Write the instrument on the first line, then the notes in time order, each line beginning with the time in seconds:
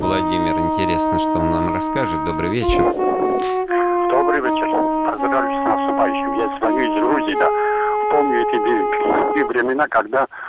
saxophone
0.00 D#4
2.56 F4
2.93 F#4
3.65 F4
4.40 D#4
5.13 C#4
6.60 D#4
7.30 G#4